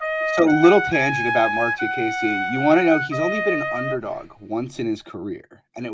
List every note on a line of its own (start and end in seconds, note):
0.00 0.45 D#5
0.46 0.91 F#5
0.91 1.78 G#5
1.78 3.10 F#5
3.10 4.00 D#5